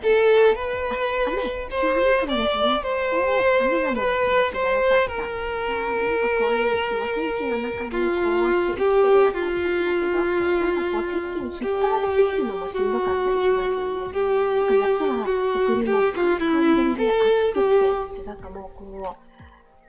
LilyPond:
\new Staff \with { instrumentName = "violin" } { \time 4/4 \tempo 4 = 106 a'4 b'2 c''4 | d''4 c''2 b'4 | c''4 ais'2.~ | ais'2 f'4. g'8~ |
g'8 f'2.~ f'8~ | f'8 g'2 fis'4.~ | fis'4 g'2 fis'4 | g'8 f'8 e'4 a'4 g'4 | }